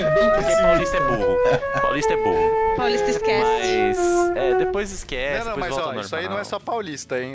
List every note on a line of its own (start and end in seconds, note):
0.00 0.40 D#5
0.41 0.78 E5
0.78 1.18 C#5
1.19 1.59 B4
1.59 1.99 C#5
2.00 2.78 A4
2.78 3.18 G#4
3.21 3.58 A4
3.58 3.96 F#4
3.96 4.36 F4
4.37 4.77 F#4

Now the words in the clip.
É porque paulista é burro. Paulista é burro. Paulista esquece. Mas, é, depois esquece. Não, não, mas ó, isso aí não é só paulista, hein?